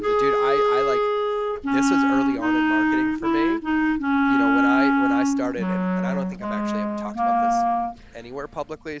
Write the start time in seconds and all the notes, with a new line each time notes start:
0.00 G#4
1.63 C#4
2.38 D#4
3.19 E4
3.62 D#4
3.98 C#4
5.56 F#3
6.38 G#3
7.14 A#3